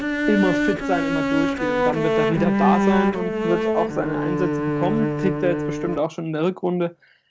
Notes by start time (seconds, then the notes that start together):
0.00 D4
0.79 C#4
1.57 B3
1.93 A3
2.36 G3
3.14 A3
3.89 D3